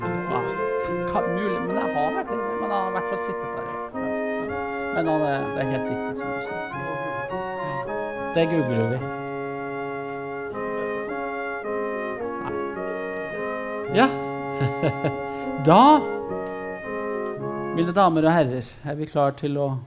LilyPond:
<<
  \new Staff \with { instrumentName = "trumpet" } { \time 4/4 \tempo 4 = 107 c''2 d''4 dis''4 | d''2. dis''4 | f''4 gis''4. fis''8 f''8 fis''8 | gis''4 ais''4 gis''4. fis''8 |
f''2~ f''8. dis''4 f''16~ | f''8. dis''4 cis''4 dis''4~ dis''16~ | dis''8. f''2.~ f''16~ | f''4 dis''2 cis''4 | }
  \new Staff \with { instrumentName = "horn" } { \time 4/4 a'8 ais'8 c''4. ais'4 a'8 | ais'2. gis'4~ | gis'1 | cis''2. c''4 |
gis'1~ | gis'4~ gis'16 fis'8 f'4 ais'4 gis'16~ | gis'1 | ais'2 gis'8 fis'8 f'4 | }
  \new Staff \with { instrumentName = "trombone" } { \time 4/4 f'2. dis'4 | f'2. dis'4 | cis'4 dis'8 cis'8 dis'4 cis'8 dis'8 | f'4 fis'8 f'8 dis'8 cis'8 dis'4 |
cis'2~ cis'8. c'4 cis'16~ | cis'8. c'4 cis'2 c'16~ | c'8. cis'2.~ cis'16~ | cis'2 c'4 gis4 | }
  \new Staff \with { instrumentName = "tuba" } { \time 4/4 f8 g8 a8 f8 ais4 c'4 | ais2. c'4 | cis'2 c'4 cis'4 | cis4 fis4 gis2 |
cis2~ cis8. gis4 cis'16~ | cis'8. gis4 ais8 gis8 fis4 gis16~ | gis8. cis2~ cis16 cis'8 c'8 | ais8 gis8 fis4 gis4 cis4 | }
>>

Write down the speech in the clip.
Nei. nei. men. Ka, mulig, men jeg har vært leder. Men han har i hvert fall sittet der. i hvert fall. Ja, ja. Men han er, det er helt riktig, som du sier. Nå google. Det googler vi. Ikke noe flere spørsmål? Nei. Ja. Da, mine damer og herrer, er vi klar til å